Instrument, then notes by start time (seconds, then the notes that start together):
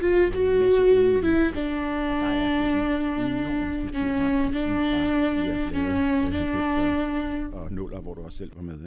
viola
0.00 F4
0.33 F#4
1.22 E4
1.54 D4
3.92 C#4
4.53 D4
5.72 C#4
6.31 D4